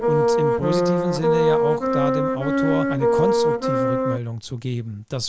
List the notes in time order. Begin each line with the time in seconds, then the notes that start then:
0.00 A#3
0.60 F3
1.21 A#3
1.79 C4
2.38 C#4
2.99 A#3
3.60 C4